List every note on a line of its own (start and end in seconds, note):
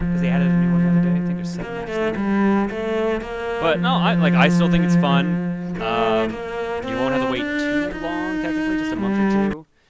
0.00 1.59 F3
1.62 1.87 A#3
1.87 2.14 A3
2.16 2.69 G3
2.69 3.21 A3
3.21 3.73 A#3
3.73 5.74 F3
5.78 6.30 A3
6.30 6.83 A#3
6.83 7.36 C4
7.36 7.90 D4
7.91 8.97 D#4
8.97 9.50 G3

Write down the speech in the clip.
because they added a new one the other day. I think there's seven maps now. But no, I like. I still think it's fun. Um, you won't have to wait too long, technically, just a month or two.